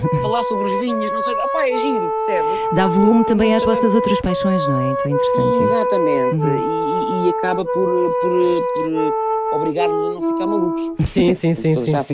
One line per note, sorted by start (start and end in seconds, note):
0.00 0.85 B4
0.85 1.67 C#5
1.67 3.36 A4
3.38 4.23 B4
4.24 5.09 C#5
5.09 6.35 B4
6.35 7.62 A4
7.63 8.90 B4
8.90 9.73 A4
9.73 10.14 G#4
10.14 10.99 E4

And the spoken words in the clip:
falar sobre os vinhos, não sei, opá, é giro, percebe? Dá volume também às vossas outras paixões, não é? Então é interessante. Exatamente, Uhum. e, e- e acaba por, por, por obrigar-nos a não ficar malucos. Sim, sim, sim. Sim, já a sim.